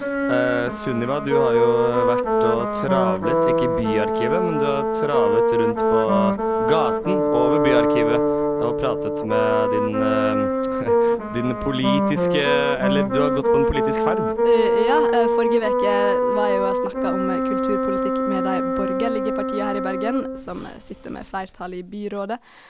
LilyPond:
\new Staff \with { instrumentName = "bassoon" } { \time 4/4 \tempo 4 = 94 cis'4 gis4 ais4 b8 a8 | gis8 fis8 e4 a2 | ais4 a8 g8 a4 d4~ | d2~ d8 b4 c'8~ |
c'4 ais8 gis4 g8 f8 b8 | g8 c'8 ais8 a4 ais4.~ | ais8 b2 c'4.~ | c'1 | }